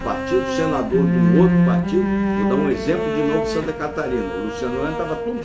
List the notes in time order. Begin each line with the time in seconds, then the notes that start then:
0.00 C4
0.93 F3
1.83 G3
2.71 A3
3.64 A#3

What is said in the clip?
partido, senador de um outro partido. Vou dar um exemplo de novo Santa Catarina. O Luciano Hang estava tudo